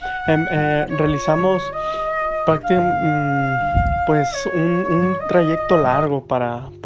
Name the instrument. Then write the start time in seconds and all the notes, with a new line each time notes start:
flute
0.00 F#5
0.88 C#5
1.72 D#5
2.62 F5
4.33 C#5
5.20 D#5